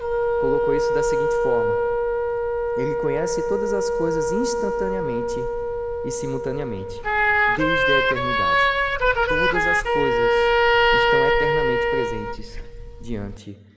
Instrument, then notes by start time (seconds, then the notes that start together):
oboe
0.00 A#4
7.04 G#4
7.59 C5
8.15 C#5
9.00 B4
9.15 A#4
9.27 B4
9.53 G#4
9.85 A#4